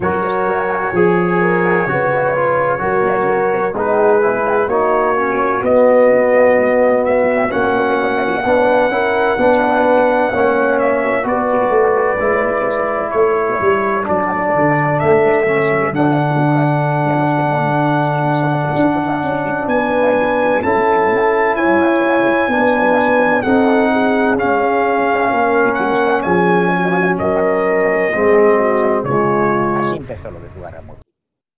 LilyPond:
<<
  \new Staff \with { instrumentName = "trumpet" } { \time 4/4 \tempo 4 = 64 cis''1 | b'4 cis''4 dis''4. e''8 | fis''2.~ fis''8 e''8 | d''2 cis''4 d''4 |
e''4 fis''2.~ | fis''4 gis''4 a''4 gis''4~ | gis''4 fis''4 f''4. fis''8 | gis''4 dis''2 cis''4 | }
  \new Staff \with { instrumentName = "horn" } { \time 4/4 ais'4 gis'8 ais'8 b'4 ais'4 | gis'4 fis'2.~ | fis'4 b'8 ais'8 b'4 cis''4 | b'2 a'2~ |
a'1~ | a'4 b'4 a'4 cis''4 | b'4 a'8 gis'4. ais'4 | gis'8 fis'8 ais'4 gis'8 fis'8 f'4 | }
  \new Staff \with { instrumentName = "trombone" } { \time 4/4 fis'4 gis'4 fis'8 f'8 fis'4 | dis'8 e'8 dis'8 cis'8 b2 | cis'4 d'8 e'8 d'4 cis'4 | fis'4 e'2 d'4~ |
d'8 cis'8 d'2.~ | d'2 e'2 | d'4 dis'4 cis'2~ | cis'2 c'4 gis4 | }
  \new Staff \with { instrumentName = "tuba" } { \time 4/4 fis4 f4 cis4 fis4 | gis4 ais4 b2 | ais4 b8 cis'8 b4 ais4 | b8 a8 gis4 a8 g8 fis8 d8 |
a4 d2. | d'8 cis'8 b4 cis'4 e'4 | b4 c'4 cis'4 ais4 | f4 fis4 gis4 cis4 | }
>>